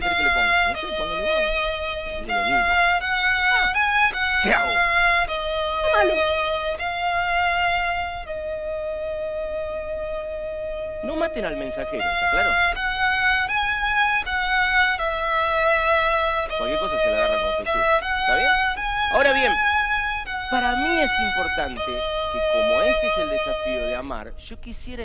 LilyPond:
\new Staff \with { instrumentName = "violin" } { \time 4/4 \tempo 4 = 80 f''4 dis''2 f''4 | fis''4 gis''8 fis''8 f''4 dis''4~ | dis''4 f''2 dis''4~ | dis''1 |
f''4 fis''4 gis''4 fis''4 | e''2 dis''4. e''8 | fis''4 gis''2 fis''4~ | fis''4 dis''2. | }